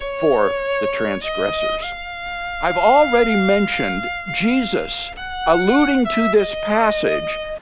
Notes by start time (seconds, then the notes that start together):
0.00 C#5
1.21 D#5
1.82 F5
5.16 F#5
6.04 E5
6.38 D#5